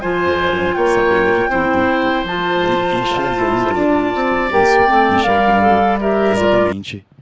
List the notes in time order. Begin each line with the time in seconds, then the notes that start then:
0.00 F3 F4 C5 G#5
0.74 A#3 C#5 G5
1.48 C4 E4 C5
2.23 F3 F4 A5
3.00 F4
3.37 E4
3.74 D4 D5
4.14 C4
4.50 A#3 G4 G5
4.87 A3 C4
5.22 G3 A#4 F5
5.61 A4
5.99 G4 A#4 E5
6.34 F4 D5